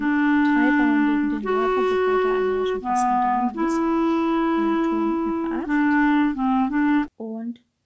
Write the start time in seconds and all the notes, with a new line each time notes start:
0.00 D4
1.43 F#4
2.80 B3
3.54 E4
5.65 D4
6.34 C4
6.69 D4